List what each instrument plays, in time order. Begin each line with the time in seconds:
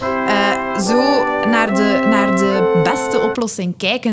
0.00 tuba C4, trombone E4, horn G4, trumpet C5
0.85 tuba B3, trombone D4, trumpet D5
1.67 tuba C4, trombone C4, trumpet E5
2.51 tuba A3, horn A4, trumpet F#5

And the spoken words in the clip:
eh, zo naar de, naar de beste oplossing kijken.